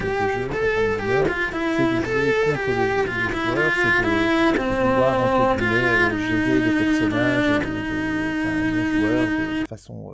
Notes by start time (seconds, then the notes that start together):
0.00 G4
0.52 A4
0.99 G4
1.28 F4
1.52 E4
2.05 A4
2.55 G4
3.06 F4
3.32 E4
3.56 F4
4.03 E4
4.57 C4
5.59 F4
6.10 D#4
7.11 D4
7.63 D#4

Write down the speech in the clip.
maître de jeu, quand on est meneur, c'est de jouer contre les, les joueurs, c'est de de vouloir entre guillemets euh, gérer les personnages de, enfin non joueurs de, de façon